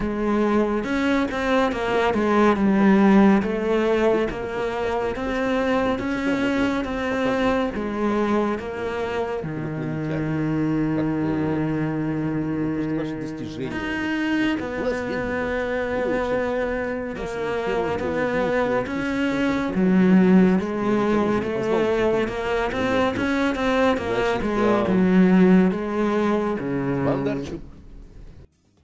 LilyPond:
\new Staff \with { instrumentName = "cello" } { \time 4/4 \tempo 4 = 70 gis4 cis'8 c'8 ais8 gis8 g4 | a4 ais4 c'4 cis'4 | c'4 gis4 ais4 dis4~ | dis1 |
dis'4 b2. | ais4 b4 cis'4 fis4 | gis4 a4 ais8 c'8 cis'8 c'8 | ais8 gis8 fis4 gis4 cis4 | }